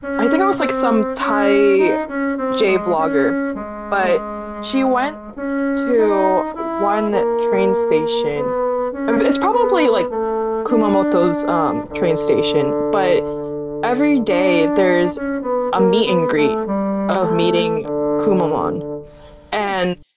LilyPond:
\new Staff \with { instrumentName = "bassoon" } { \time 4/4 \tempo 4 = 101 cis'4 c'4 cis'4 dis'8 cis'8 | c'8 gis8 cis'4 gis2~ | gis4 cis'4 dis'4 e'4 | ais2 b4 cis'4 |
b4 a4 d'2 | d1 | d'4. cis'8 b8 ais8 b8 a8 | g4 a4 d2 | }